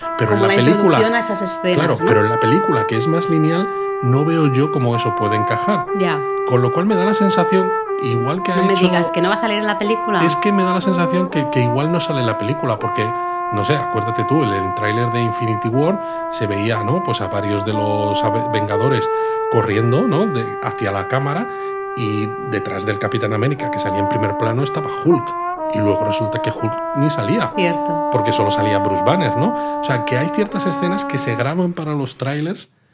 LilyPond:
\new Staff \with { instrumentName = "trombone" } { \time 4/4 \tempo 4 = 61 e'2 a'4 g'4~ | g'4 f'4 g'4 a'4 | g'8 f'8 e'4 f'4 c'8 d'8 | e'4 f'2. |
e'4 f'8 e'8 d'4 a'4 | g'1 | d'4 g'8 f'8 dis'4 e'4 | d'2. cis'4 | }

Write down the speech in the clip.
pero en la, película. A esas escenas, claro, pero en la película que es más lineal, no veo yo cómo eso puede encajar. Ya. Con lo cual me da la sensación, igual que ha No me digas que no va a salir en la película. Es que me da la sensación que, que igual no sale en la película, porque no sé, acuérdate tú, el, el tráiler de Infinity War se veía, ¿no? Pues a varios de los Vengadores corriendo, ¿no? De, hacia la cámara y detrás del Capitán América, que salía en primer plano, estaba Hulk. Y luego resulta que Hulk ni salía. Cierto. Porque solo salía Bruce Banner, ¿no? O sea, que hay ciertas escenas que se graban para los trailers,